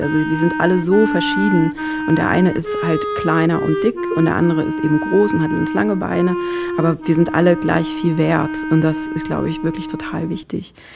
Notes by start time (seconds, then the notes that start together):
0.00 D#4
0.88 D4
1.74 D#4
2.62 G#4
3.50 G4
3.93 F4
4.35 D#4
6.08 F4
6.98 D#4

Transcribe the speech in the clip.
Also wir sind alle so verschieden und der eine ist halt kleiner und dick und der andere ist eben groß und hat ganz lange Beine, aber wir sind alle gleich viel wert und das ist, glaube ich, wirklich total wichtig